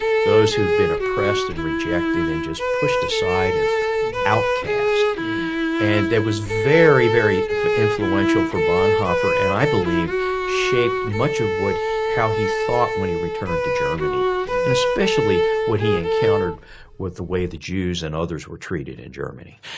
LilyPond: \new Staff \with { instrumentName = "violin" } { \time 4/4 \tempo 4 = 116 a'4 gis'4 fis'4 e'4~ | e'4 b'4 a'2 | b'4 gis'4 e'2~ | e'8 a'2 gis'4 e'8~ |
e'8 a'4 b'4 a'8 e'8 fis'8~ | fis'4. a'2~ a'8~ | a'2 b'4 fis'4 | b'4 a'4. gis'8 a'4 | }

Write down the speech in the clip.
Those who've been oppressed and rejected and just pushed aside and mm. outcast. Mm and it was very, very influential for Bonhoeffer, and I believe shaped much of what he, how he thought when he returned to Germany, mm-hmm. and especially what he encountered with the way the Jews and others were treated in Germany.